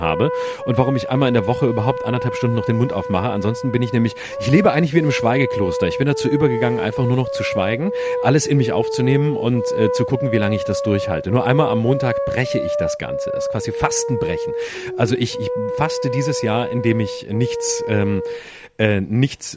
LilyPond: \new Staff \with { instrumentName = "horn" } { \time 4/4 \tempo 4 = 104 b'4 cis''4 b'2~ | b'2.~ b'8 cis''8~ | cis''8 b'2 a'4. | b'8 cis''4 b'4 a'4.~ |
a'8 b'4 cis''2 b'8~ | b'8 cis''4 d''4 cis''4 ais'8~ | ais'4. fis'4 b'4.~ | b'2 ais'2 | }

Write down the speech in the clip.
habe und warum ich einmal in der Woche überhaupt anderthalb Stunden noch den Mund aufmache. Ansonsten Ansonsten bin ich nämlich, ich lebe eigentlich wie in einem Schweigekloster. Ich bin dazu übergegangen, einfach nur noch zu schweigen, alles in mich aufzunehmen und äh, zu gucken, wie lange ich das durchhalte. Nur einmal am Montag breche ich das Ganze. Das ist quasi Fastenbrechen. Also ich, ich faste dieses Jahr, indem ich nichts, ähm, äh, nichts